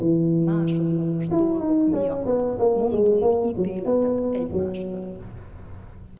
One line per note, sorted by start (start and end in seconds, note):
0.00 1.29 E3
1.31 1.59 E4
1.59 1.91 D#4
1.93 2.25 C#4
2.26 2.58 B3
2.59 2.91 A#3
2.92 3.21 G#3
3.21 3.53 A#3
3.57 3.85 F#3
3.85 4.49 B3
4.52 5.17 F#3